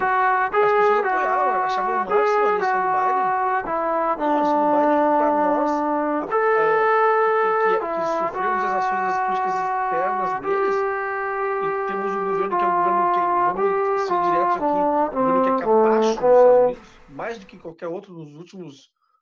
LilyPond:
\new Staff \with { instrumentName = "trombone" } { \time 4/4 \tempo 4 = 115 fis'4 gis'4 fis'2 | gis'4 fis'2 e'4 | d'1 | a'2. e'4 |
fis'1 | g'1 | f'2 g'4 f'4 | d'4 c'4 a4 b4 | }